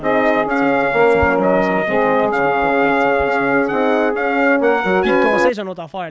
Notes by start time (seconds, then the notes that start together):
0.00 C4 D#4 G#4 D#5
0.45 C#4 F5
0.93 A#3 A#4
1.38 F#3 D#5
1.86 G#3 C4 G#4
2.30 C#3 C#4 F5
3.25 C#4
3.67 C4 D#4 F#5
4.12 C#4 F5
4.60 A#3 A#4 F#5
4.84 F#3 F#4
5.02 C#4 B4 G#5
5.30 C#3 F4